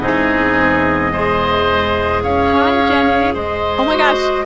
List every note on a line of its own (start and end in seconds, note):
0.00 1.12 C4
0.00 1.11 D#4
0.00 1.12 G#4
0.00 2.22 D#5
1.12 2.23 G#3
1.12 3.89 G#4
1.12 2.23 C5
2.23 3.34 C#4
2.23 3.34 C#5
2.23 3.34 F5
3.34 4.45 G#3
3.34 4.45 C5
3.34 4.45 D#5
3.89 4.45 F#4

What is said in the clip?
Hi, Jenny. Oh my gosh.